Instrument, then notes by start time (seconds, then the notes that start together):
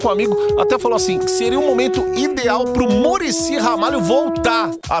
horn
0.00 G#4
0.79 F#4
2.37 B3
3.20 E4